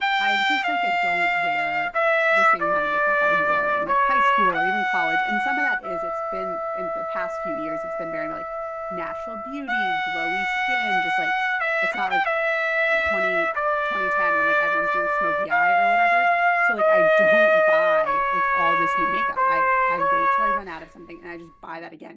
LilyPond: \new Staff \with { instrumentName = "trumpet" } { \time 4/4 \tempo 4 = 93 g''4 f''2 e''4 | d''2 cis''4 fis''4~ | fis''4 e''2.~ | e''2. fis''4~ |
fis''2 e''8 fis''16 g''16 e''4~ | e''4 d''2. | f''2 dis''2 | cis''2 c''4 cis''4 | }